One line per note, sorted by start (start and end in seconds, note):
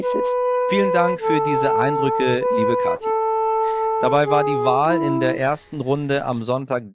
0.00 1.18 B4
1.18 2.38 A4
2.38 2.98 B4
2.99 4.19 A4
4.20 4.80 G#4
4.82 5.41 E4